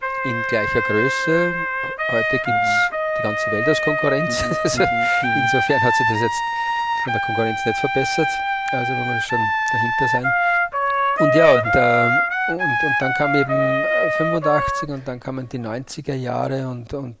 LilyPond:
\new Staff \with { instrumentName = "trumpet" } { \time 4/4 \tempo 4 = 129 c''1~ | c''16 dis''4 f''4 dis''4.~ dis''16~ | dis''2~ dis''16 f''4 g''8.~ | g''16 a''4 ais''2 g''8.~ |
g''1 | a''2 f''4 cis''4 | dis''4 f''4. fis''8 gis''4 | fis''8 f''8 dis''2 cis''4 | }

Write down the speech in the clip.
in gleicher Größe. Heute gibt es mhm. die ganze Welt als Konkurrenz. Mhm. Also mhm. mhm. insofern hat sich das jetzt von der Konkurrenz nicht verbessert. Also man muss schon dahinter sein. Und ja, und äh, und, und dann kam eben 85 äh, und dann kamen die 90er Jahre und, und